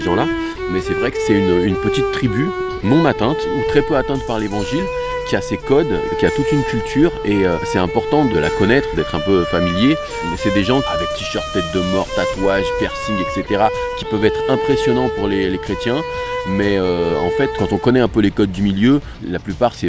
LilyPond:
\new Staff \with { instrumentName = "violin" } { \time 4/4 \tempo 4 = 107 e'4 fis'8 g'8 a'4 g'4 | fis'4 b'8 a'2~ a'8 | b'2 a'2~ | a'4 ais'4 a'2 |
d''2 ais'8 c''8 d''4 | dis''4 d''8 c''8 b'4 cis''4 | b'4 a'2. | b'2 a'2 | }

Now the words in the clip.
gens-là. Mais c'est vrai que c'est une, petite tribu non atteinte ou très peu atteinte par l'évangile qui a ses codes, qui a toute une culture et euh, c'est important de la connaître, d'être un peu familier. C'est des gens avec t-shirt, tête de mort, tatouage, piercing, etc. qui peuvent être impressionnants pour les, chrétiens. Mais en fait, quand on connaît un peu les codes du milieu, la plupart c'est